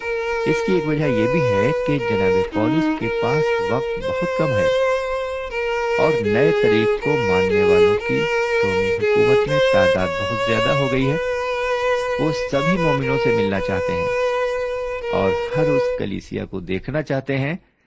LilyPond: \new Staff \with { instrumentName = "violin" } { \time 4/4 \tempo 4 = 120 ais'2 b'2 | ais'4 dis'4 ais'2 | c''2. ais'4~ | ais'8 gis'4. ais'4 gis'4 |
ais'2 gis'4 c''4 | cis''2 b'2~ | b'4 cis''8 b'8 ais'4 b'4~ | b'2 ais'4 b'4 | }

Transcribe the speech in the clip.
اس کی ایک وجہ یہ بھی ہے کہ جناب پولس کے پاس وقت بہت کم ہے اور نئے طریق کو ماننے والوں کی رومی حکومت میں تعداد بہت زیادہ ہو گئی ہے۔ وہ سبھی مومنوں سے ملنا چاہتے ہیں۔ اور ہر اس کلیسیا کو دیکھنا چاہتے ہیں